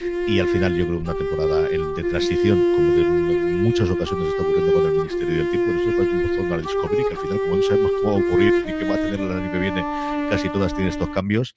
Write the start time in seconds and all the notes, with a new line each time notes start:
0.00 F4
1.05 G4
2.01 F4
4.05 G4
5.09 F4
6.62 G4
6.86 G#4
7.15 G4
8.14 F4
8.64 D#4
9.15 D4